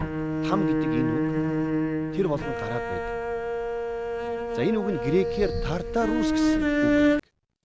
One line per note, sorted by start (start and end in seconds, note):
0.00 2.39 D#3
2.41 6.01 A#3
6.01 6.61 D#4
6.61 7.19 D4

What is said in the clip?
там гэдэг энэ үг тэр болгон гараад байдаг. За энэ үг нь грекээр тартарус гэсэн үг байдаг.